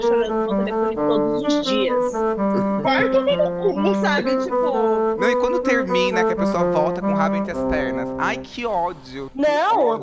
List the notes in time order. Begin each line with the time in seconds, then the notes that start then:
0.00 A#3
0.28 A3
0.48 G3
0.69 A3
0.95 D3
1.41 D4
1.64 C4
1.86 B3
2.12 A3
2.36 G3
2.82 C4
3.29 F3
3.74 G3
4.24 C4
4.49 B3
4.71 A3
5.16 B3
5.62 C4
5.88 B3
6.10 A3
6.36 G3
6.55 F3
7.00 G3
7.51 C3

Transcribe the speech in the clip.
chorando no meu telefone todos os dias. Vai tomar no cu, sabe? Tipo, Não, e quando termina, que a pessoa volta com o rabo entre as pernas. Ai, que ódio. Não, ódio.